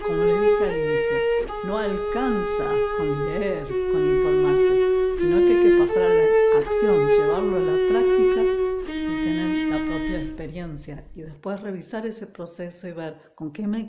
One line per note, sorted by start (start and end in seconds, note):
0.00 0.70 G#4
0.70 1.44 A#4
1.48 3.69 G#4
3.69 5.17 F#4
5.19 5.89 F4
5.89 6.63 A4
6.65 7.35 G#4
7.35 8.84 F#4
8.87 10.35 D#4